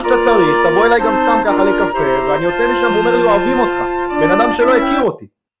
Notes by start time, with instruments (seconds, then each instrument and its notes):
0.00 bassoon A#3, clarinet F4, oboe D5, flute A#5
0.95 bassoon C4, clarinet D#4, oboe C5, flute A5
1.44 bassoon D4, clarinet F4, oboe A#4, flute A#5
1.92 bassoon E4, clarinet G4, oboe C5
2.42 bassoon F4, clarinet F4, flute A5
2.89 bassoon F3
3.61 bassoon F4
4.08 bassoon D4, oboe D5
4.57 bassoon C#4, clarinet E4, oboe E5
4.81 flute G5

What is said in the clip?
שאתה צריך, תבוא אליי גם סתם ככה לקפה, ואני יוצא משם, הוא אומר לי, אוהבים אותך. בן אדם שלא הכיר אותי.